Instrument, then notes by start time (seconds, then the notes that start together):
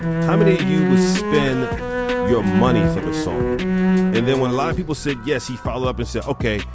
cello
0.00 E3
0.60 F#3
1.17 G#3
1.48 A#3
1.78 B3
2.42 F#3
2.67 E3
3.00 D#3
3.29 B2
3.58 F#3
4.17 B2